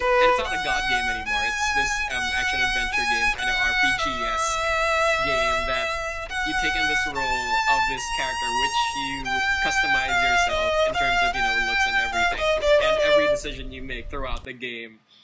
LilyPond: \new Staff \with { instrumentName = "violin" } { \time 4/4 \tempo 4 = 143 b'4 fis''2 gis''4~ | gis''4 fis''2 gis''4 | fis''4. e''2~ e''8~ | e''2. fis''4~ |
fis''4 a''2 ais''4~ | ais''2 g''2 | f''4 dis''4 f''4 g''4~ | g''4 f''8 dis''8 d''8 dis''8 d''4 | }